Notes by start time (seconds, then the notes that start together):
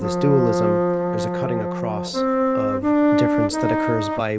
0.00 F3
2.12 C4
2.81 D4
3.51 D#4